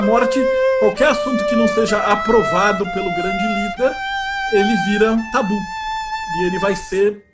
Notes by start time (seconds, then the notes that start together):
0.00 C5
0.95 D5
1.87 E5
2.83 F5
3.76 G5
5.18 A5